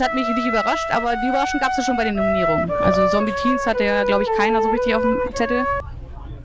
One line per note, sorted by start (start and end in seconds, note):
0.01 1.06 E5
1.06 2.13 F#5
2.14 2.67 E5
2.67 3.18 D5
3.18 3.71 C#5
3.73 4.26 B4
4.26 4.75 A4
4.75 5.28 B4
5.32 5.80 C#5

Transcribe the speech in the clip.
hat mich nicht überrascht, aber die Überraschung gab es ja schon bei den Nominierungen. Also Zombie Teens hatte ja, glaube ich, keiner so richtig auf dem Zettel.